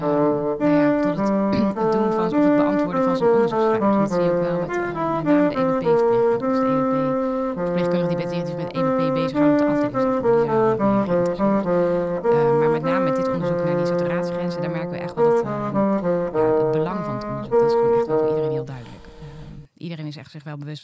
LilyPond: \new Staff \with { instrumentName = "bassoon" } { \time 4/4 \tempo 4 = 103 d4 d'4 g4 a4 | d'4 c'8 ais8 a8 g8 f4 | f'8 e'8 d'8 c'8 ais4 c'4~ | c'4 f2 c'4 |
d'4 c'8 ais8 a8 g8 f8 g8 | f4 ais4 c'4 f4~ | f2 ais8 gis8 g8 f8 | dis4 gis4 ais4 dis4 | }